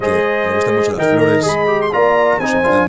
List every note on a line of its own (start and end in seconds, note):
0.00 0.95 G#3
0.00 0.97 G#4
0.00 0.94 C5
0.00 0.94 D#5
0.95 1.44 D#3
0.95 1.42 A#4
0.95 1.91 D#5
0.95 1.19 G5
1.19 1.43 A#5
1.42 1.93 G#3
1.42 1.66 G#4
1.42 1.81 B5
1.66 1.90 G4
1.81 1.93 C6
1.92 2.39 A#3
1.92 2.40 F4
1.92 2.41 D5
1.92 2.39 A#5
2.39 2.63 C4
2.39 2.63 D#4
2.39 2.87 C5
2.39 2.87 G#5
2.63 2.87 D4
2.63 2.87 F4